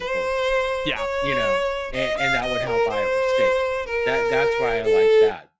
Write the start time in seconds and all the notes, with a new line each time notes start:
0.00 C5
0.96 C#5
1.94 D#5
2.17 F5
2.42 D#5
2.66 A#4
2.90 C5
3.86 A#4
4.84 A4